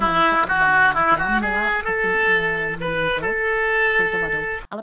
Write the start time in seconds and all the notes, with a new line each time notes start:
0.00 E4
0.48 F#4
0.94 E4
1.18 F#4
1.41 G#4
1.84 A4
2.80 B4
3.21 A4